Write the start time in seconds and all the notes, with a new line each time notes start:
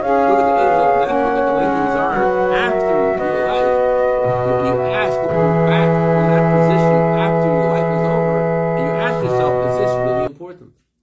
0.00 C#4 G#4 C#5 F5
0.54 B3
1.05 A#3 C#4 F#5
1.62 G#3
2.12 F#3 F#4 B4
2.62 A#4 E5
3.17 B3 B4 D#5
4.25 B2
4.76 E5
5.29 E3 G#4
9.21 B2 F#4 D#5